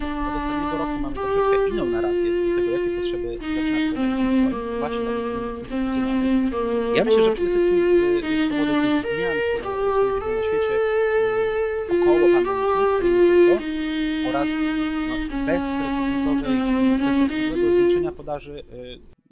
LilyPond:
\new Staff \with { instrumentName = "viola" } { \time 4/4 \tempo 4 = 106 d'2 g'4 f'4~ | f'2 dis'4 c'4 | ais2 c'4. ais8~ | ais8 a8 f'4. dis'8 d'4 |
ais'4 g'4 a'2~ | a'4 f'4 g'4 f'4 | dis'2. cis'4~ | cis'4 c'4 cis'8 dis'8 f'4 | }